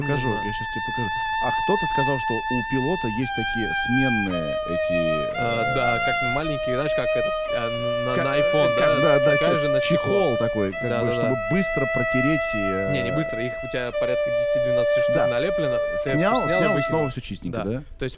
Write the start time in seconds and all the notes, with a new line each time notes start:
0.00 A5
3.21 G5
4.30 D#5
5.33 F5
6.42 D#5
7.48 D5
10.71 E5
13.92 D5
16.06 E5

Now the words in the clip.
покажу. Я сейчас тебе покажу. А кто-то сказал, что у пилота есть такие сменные эти. А, э, да, как маленький, знаешь, как это, а, на, как- на iPhone, как- да? да, Такая те- же на чехол такой, как Да, бы, да, чтобы да. быстро протереть. и, э, Не, не быстро, их у тебя порядка 10-12 штук Да. налеплено. Ты Снял, снял снял, и выкинул. снова все чистенько, да? То есть,